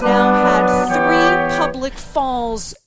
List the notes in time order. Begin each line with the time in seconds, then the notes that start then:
0.00 G3 B3 D4 B4
0.42 F#3
0.88 E3 G4 C#5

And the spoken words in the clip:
now had three public falls